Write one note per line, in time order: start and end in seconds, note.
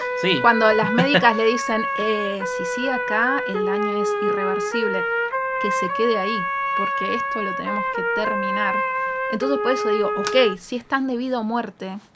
0.00 1.18 B4
1.19 2.37 C#5
2.40 3.53 B4
3.53 4.71 G#4
4.71 5.30 A#4
5.31 5.88 C5
5.88 7.65 C#5
7.65 7.94 C5
7.94 8.23 A#4
8.23 9.40 C5
9.40 10.58 G#4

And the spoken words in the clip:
sí Cuando las médicas le dicen, eh, si sigue acá, el daño es irreversible, que se quede ahí, porque esto lo tenemos que terminar. Entonces, por eso digo, ok, si es tan debido a muerte,